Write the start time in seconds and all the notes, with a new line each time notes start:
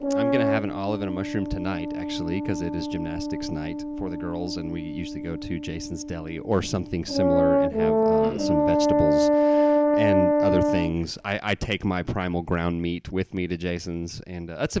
0.00 C#4
0.62 D4
7.08 C#4
7.71 A3
8.38 D4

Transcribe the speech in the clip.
I'm gonna have an olive and a mushroom tonight, actually, because it is gymnastics night for the girls, and we usually go to Jason's Deli or something similar and have uh, Hmm. some vegetables and other things. I, I take my primal ground meat with me to Jason's, and uh, that's the